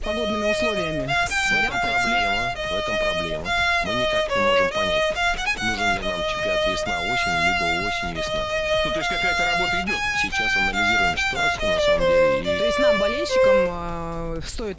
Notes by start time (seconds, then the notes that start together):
0.03 D#5
1.07 F5
1.30 G5
1.70 F5
2.55 D#5
3.44 F5
3.85 D#5
4.28 C#5
4.71 D#5
5.15 F5
5.37 F#5
5.45 G#5
5.57 F#5
5.77 F5
6.01 D#5
6.85 F5
8.14 D#5
9.00 F5
9.86 G#5
10.31 G5
10.72 F5
11.16 G5
11.35 F5
11.59 D#5
11.78 D5
11.98 C5
12.44 D5
13.28 C5